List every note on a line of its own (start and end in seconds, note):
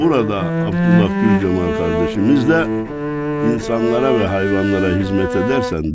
0.00 0.35 D3
0.38 0.72 E3
0.72 1.06 F3
1.06 1.41 G3
1.43 2.14 A3
2.14 2.85 A2
2.87 3.59 D3
3.60 4.27 A3
4.27 4.98 D4
5.02 5.73 B3